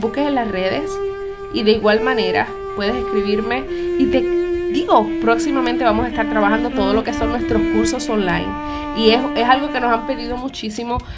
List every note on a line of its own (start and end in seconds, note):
0.02 1.81 G4
1.81 2.43 A4
2.45 3.66 G4
3.66 4.89 F4
4.90 6.11 E4
6.11 6.70 D4
6.70 7.01 C4
7.07 7.37 D4
7.38 7.95 E4
7.95 10.40 D4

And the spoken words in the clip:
busques en las redes y de igual manera puedes escribirme y te digo, próximamente vamos a estar trabajando todo lo que son nuestros cursos online. Y es, algo que nos han pedido muchísimo